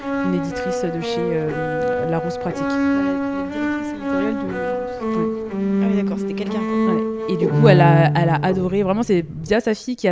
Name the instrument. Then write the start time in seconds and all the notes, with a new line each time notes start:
double bass
0.00 C#4
0.50 B3
1.00 A#3
1.50 B3
2.51 C#4
3.50 D4
3.99 C#4
4.50 B3
5.00 A3
5.49 G3
6.49 A3
7.49 D3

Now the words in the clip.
une éditrice de chez euh, Larousse Pratique. Bah, la, la directrice éditoriale de Larousse. Ah oui, d'accord, c'était quelqu'un, quoi. Ouais. Et du coup, elle a, elle a adoré, vraiment, c'est via sa fille qui a